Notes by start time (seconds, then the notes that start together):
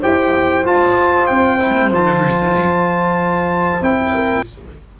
0.00 E4 G4 C5 G5
0.64 F4 A5
1.26 C4 G5
1.59 E4
1.91 F3 F4 A5
3.81 C4 E4 G5
4.14 A#4